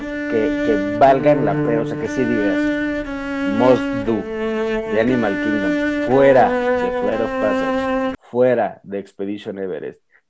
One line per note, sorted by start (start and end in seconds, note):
0.00 1.02 D4
1.04 2.05 D3
2.05 3.05 D4
3.05 4.05 C#4
4.05 5.07 A3
5.09 6.11 D4
6.12 7.12 B3
7.12 8.14 C4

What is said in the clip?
que, que valgan la pena, o sea, que sí digas, must do de Animal Kingdom, fuera de Flight of Passage, fuera de Expedition Everest